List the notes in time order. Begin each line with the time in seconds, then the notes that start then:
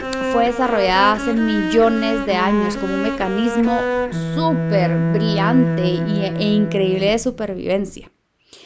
0.00 C4
0.47 A#3
0.93 C4
1.16 C#4
1.37 D#4
1.83 C#4
2.30 G#3
2.74 C#4
3.23 A#3
3.64 B3
4.11 E3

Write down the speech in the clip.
fue desarrollada hace millones de años como un mecanismo súper brillante e increíble de supervivencia.